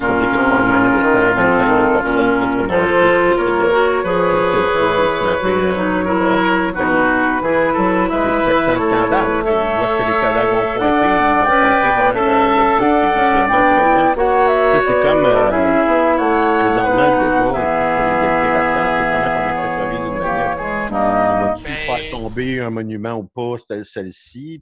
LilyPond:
<<
  \new Staff \with { instrumentName = "flute" } { \time 4/4 \tempo 4 = 89 ais'2 a'4 ais'4 | c''4 cis''2.~ | cis''2 b'2 | e''4 cis''4 e''2 |
fis''4 g''4 a''4 fis''4 | g''4 fis''8 e''8 d''4 e''4 | fis''2 e''2~ | e''4 cis''2 dis''4 | }
  \new Staff \with { instrumentName = "oboe" } { \time 4/4 f'1 | a'4 ais'4 b'2~ | b'4 ais'4 fis'4 gis'8 a'8 | b'4 a'8 b'8 cis''2 |
d''2 e''4 d''4~ | d''4 cis''4. b'16 a'16 gis'4 | cis''4 b'8 fis'8 gis'2~ | gis'2 g'8 gis'8 dis'4 | }
  \new Staff \with { instrumentName = "clarinet" } { \time 4/4 cis'2 c'4 cis'4 | f'4. fis'8 gis'2 | fis'8 dis'8 e'4 dis'4 e'4~ | e'2 a'2~ |
a'4 b'4 a'2 | d'8 e'8 fis'2 e'4~ | e'4 dis'4 b2~ | b2 ais8 gis8 ais4 | }
  \new Staff \with { instrumentName = "bassoon" } { \time 4/4 ais,8 c8 cis8 dis8 f8 dis8 ais,4 | f4 ais4 f4 e4 | fis2 b,4 e8 fis8 | gis8 e8 a2. |
d'4 cis'8 b8 cis'4 d'8 cis'8 | b4 ais4 b4 cis'8 b8 | a4 b4 e2~ | e2. g,4 | }
>>